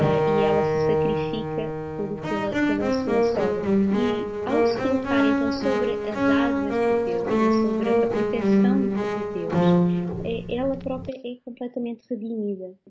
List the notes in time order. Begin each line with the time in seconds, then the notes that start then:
0.00 D#3
2.23 D#4
2.52 D4
2.80 C4
3.07 A#3
3.37 G#3
3.64 G3
3.92 G#3
4.48 A#3
4.78 C4
5.04 C#4
5.61 G#3
6.14 C#4
6.70 A#3
7.29 A3
7.83 A#3
8.13 G#3
8.39 G3
8.95 G#3
9.53 F3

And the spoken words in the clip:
e ela se sacrifica por, pela, pela sua sogra. E ao se colocar então sobre as asas de Deus, né, sobre a proteção de Deus, ela própria é completamente redimida.